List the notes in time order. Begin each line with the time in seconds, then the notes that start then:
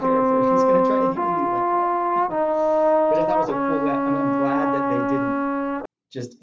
0.00 C4
1.16 F4
2.30 D#4
3.49 C#4